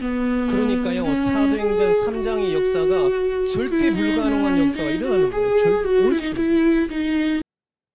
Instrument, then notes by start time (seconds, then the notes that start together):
viola
0.00 B3
1.04 C#4
1.58 G#4
2.14 F#4
3.71 E4
3.95 D#4
4.21 C#4
4.75 D#4
5.04 F#4
5.32 G#4
5.84 F#4
6.11 E4
6.20 D#4
6.36 E4
6.89 D#4